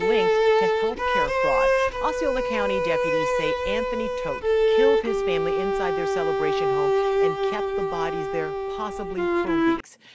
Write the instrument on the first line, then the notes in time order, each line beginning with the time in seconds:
violin
0.00 A4
0.97 B4
1.27 C5
1.91 B4
4.41 A4
5.05 G4
9.16 F4
9.47 E4